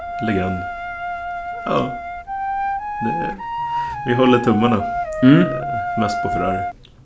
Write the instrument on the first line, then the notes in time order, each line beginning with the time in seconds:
flute
0.00 F5
2.26 G5
2.78 G#5
3.37 A#5
3.93 G#5
4.47 F#5
4.78 F5
5.04 D#5
5.60 F5